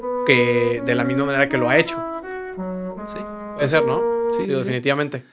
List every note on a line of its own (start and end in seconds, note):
0.00 0.74 B3
0.75 1.48 C#4
1.48 1.85 D#4
1.85 2.22 E4
2.22 2.57 F#4
2.57 2.94 F#3
2.96 3.70 G#3
3.72 4.45 A#3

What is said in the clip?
que de la misma manera que lo ha hecho. sí. Puede ser, ¿no? Sí, Digo, sí, definitivamente.